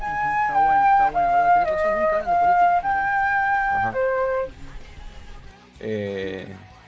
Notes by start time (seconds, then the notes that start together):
0.00 G#5
0.54 G5
1.13 F5
1.65 D#5
2.25 F5
2.82 G5
3.93 C5